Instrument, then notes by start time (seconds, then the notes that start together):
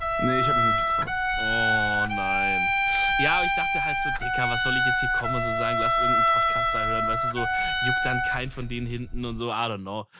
oboe
0.00 E5
1.06 F#5
2.08 G5
4.20 F#5
5.23 E5
7.35 F#5